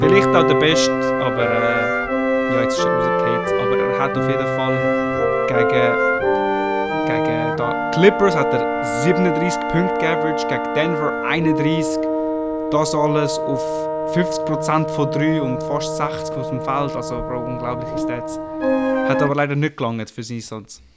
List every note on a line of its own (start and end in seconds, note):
0.00 0.68 C3
0.00 0.67 C4
0.00 0.68 G4
0.00 1.39 E5
0.67 1.38 C4
0.67 2.74 G4
0.67 1.35 C5
1.35 2.08 B3
1.35 2.04 D5
1.35 2.07 F5
2.07 2.76 C4
2.07 3.44 C5
2.07 2.76 E5
2.76 3.45 F3
2.76 3.43 A4
2.76 4.15 D5
3.43 4.13 G3
3.43 5.50 G4
3.43 4.12 B4
4.13 4.80 C3
4.13 6.55 C5
4.13 5.52 E5
4.80 5.15 C4
5.18 5.51 A#3
5.51 6.20 A3
5.51 6.21 C4
5.51 6.20 F5
6.20 6.89 G3
6.20 6.89 D4
6.20 7.58 G5
6.55 18.59 A#4
6.89 7.56 D#3
6.89 7.57 D#4
7.56 11.35 A#3
7.56 11.37 D4
7.56 11.36 F5
11.36 19.30 D#4
11.36 12.75 D#4
11.36 18.59 G5
12.75 17.92 D#3
17.92 18.61 D#4
18.59 19.30 C4
18.59 19.28 C5
18.59 18.94 G#5
18.94 19.12 G5
19.12 19.30 G#5